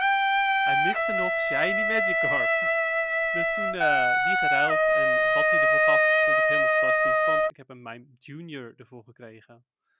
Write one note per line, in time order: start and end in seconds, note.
0.00 0.94 G5
0.95 3.76 E5
3.79 4.68 F#5
4.68 7.50 D#5